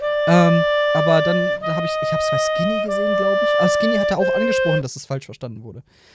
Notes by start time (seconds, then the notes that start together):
0.00 D5
1.60 D#5
2.87 D5
4.17 C5